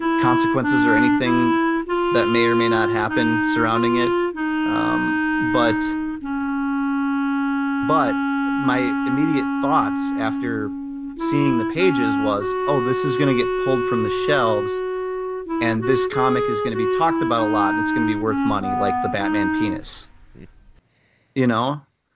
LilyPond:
\new Staff \with { instrumentName = "clarinet" } { \time 4/4 \tempo 4 = 97 e'4 d'4 e'4 f'4~ | f'4 dis'4 f'4 dis'4~ | dis'2 cis'2~ | cis'1~ |
cis'2 e'4 cis'4 | fis'1~ | fis'4 e'8 fis'8 gis'4 fis'8 e'8 | dis'4. cis'8 b4 dis'4 | }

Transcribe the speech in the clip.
consequences or anything that may or may not happen surrounding it. Um, but but my immediate thoughts after seeing the pages was, oh, this is going to get pulled from the shelves and this comic is going to be talked about a lot and it's going to be worth money like the batman penis. You know?